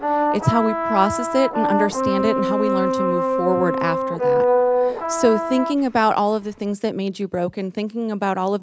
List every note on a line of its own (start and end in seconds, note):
0.00 0.38 D4
0.41 1.53 E4
1.53 1.91 D4
1.92 4.17 C4
4.17 4.93 B3
5.00 5.75 E4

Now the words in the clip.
It's how we process it and understand it and how we learn to move forward after that. So, thinking about all of the things that made you broken, thinking about all of